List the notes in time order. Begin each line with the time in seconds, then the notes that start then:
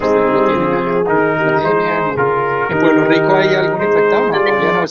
0.00 G#3 C4 D#4 G#4
0.27 G3
0.54 F3 F4
0.82 G#4
1.06 D#3 D#4 A#4
1.37 G4
1.61 G#3 G#4 C5
2.15 C#3 F4 A#4
2.70 D#3 D#4 G4
3.78 G#3 G#4 C5
4.32 G3 F4 D5
4.58 F3